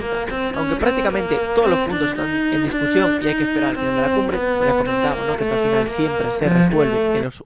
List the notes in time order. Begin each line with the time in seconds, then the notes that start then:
0.00 A#3
0.30 C4
0.54 C#4
0.83 C4
1.09 A#3
1.63 C4
1.90 D4
2.16 D#4
2.71 D4
3.21 D#4
3.75 C4
4.33 B3
4.85 C4
5.11 A#3
5.38 A3
5.86 A#3
6.44 F3
6.72 A3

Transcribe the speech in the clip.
Aunque prácticamente todos los puntos están en discusión y hay que esperar al final de la cumbre, como ya comentaba, ¿no? que esto al final siempre se resuelve en los